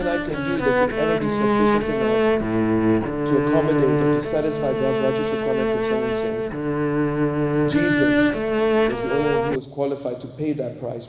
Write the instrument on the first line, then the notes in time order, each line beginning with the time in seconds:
cello
0.00 D4
0.33 C#4
0.59 B3
0.90 A3
1.21 G#3
1.81 A3
2.40 A2
3.06 D3
4.23 A3
6.52 D3
7.73 D4
8.33 A3
8.90 A#3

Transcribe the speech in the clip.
and I can do that could ever be sufficient enough to accommodate or to satisfy God's righteous requirement concerning sin. Jesus was the only one who was qualified to pay that price.